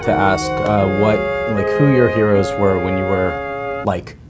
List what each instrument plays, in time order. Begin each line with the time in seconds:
0.00 tuba D#3, trombone F#4, horn A#4, trumpet F#5
0.41 horn C5
0.77 tuba F3, trombone G#4, horn C#5, trumpet F5
1.16 tuba F#3
1.54 tuba G#3, horn C5, trumpet D#5
2.33 tuba C#4, horn C#5, trumpet F5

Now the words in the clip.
to ask uh, what, like, who your heroes were when you were like